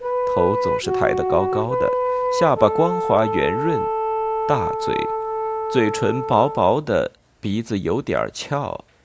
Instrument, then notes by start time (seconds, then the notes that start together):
saxophone
0.00 B4
0.81 F#4
1.67 B4
2.53 A4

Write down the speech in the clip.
头总是抬得高高的，下巴光滑圆润，大嘴，嘴唇薄薄的，鼻子有点翘，